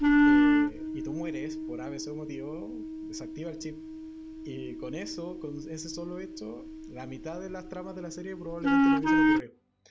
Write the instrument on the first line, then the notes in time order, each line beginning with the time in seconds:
clarinet
0.00 D4
0.69 D#4
8.62 C#4
9.03 D#4